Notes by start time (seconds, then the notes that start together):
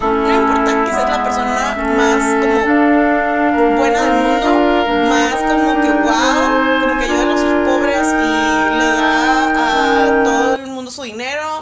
0.00 A3 C#4 E4 A4
0.86 G#3 B3 E5
1.75 A3 C#4 A4
2.62 D4 F5
3.51 A#3 A#4
3.94 C4 D#4
4.41 D4 F4
4.85 A#3 D4
5.29 D#4 G5
5.73 D4
6.16 C4 C5 G#5
7.05 D4 F4 A#4
7.92 D#4 G5
9.70 D#3 C#4